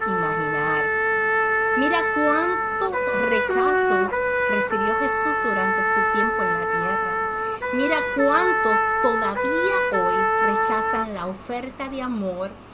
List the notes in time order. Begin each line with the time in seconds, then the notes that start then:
0.00 A4
2.92 B4
3.49 F#4
4.11 B4
4.70 A4
7.60 B4
8.18 A4
9.35 B4
9.92 A4